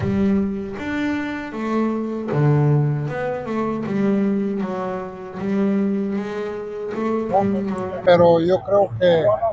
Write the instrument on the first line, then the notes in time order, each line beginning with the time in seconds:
double bass
0.00 G3
0.78 D4
1.52 A3
2.31 D3
3.08 B3
3.45 A3
3.85 G3
4.61 F#3
5.38 G3
6.15 G#3
6.94 A3
7.31 G3
7.69 F#3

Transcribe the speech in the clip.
Pero yo creo que